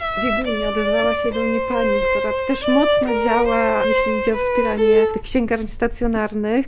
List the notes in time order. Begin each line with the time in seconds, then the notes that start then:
0.00 E5
0.44 D5
1.32 C5
2.60 D5
3.06 A#4
3.45 C5
4.32 B4
4.77 A4